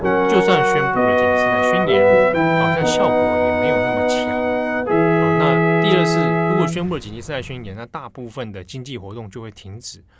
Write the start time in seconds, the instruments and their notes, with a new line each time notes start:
0.00 tuba F#3, trombone C#4, horn A#4, trumpet F#5
0.47 trombone F#4
0.93 tuba B3, horn B4, trumpet D#5
1.86 tuba G3, trombone B3, trumpet E5
2.11 tuba F#3
2.33 tuba E3, trombone E4, trumpet G5
2.78 tuba B3, trombone D#4, trumpet F#5
4.86 tuba E3, trombone G#4, trumpet E5